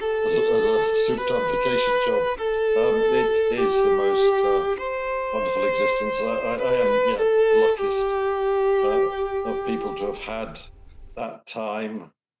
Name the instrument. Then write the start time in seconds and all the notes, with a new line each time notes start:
violin
0.00 A4
1.17 B4
2.38 A4
3.56 G4
4.77 C5
6.58 B4
7.17 A4
7.77 G4